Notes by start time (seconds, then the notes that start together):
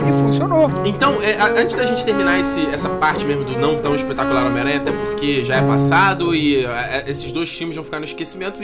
0.00 C#3
0.69 F#3
1.06 G#3
1.38 A#3
1.76 B3
2.08 C#4
2.79 F#3
3.16 G#3
3.50 A#3
3.87 C4
4.16 C#4
4.88 G#3
5.55 C#3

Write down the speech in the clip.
E funcionou. Então, é, a- antes da gente terminar esse- essa parte mesmo do não tão espetacular Homem-Aranha, até porque já é passado e é, esses dois filmes vão ficar no esquecimento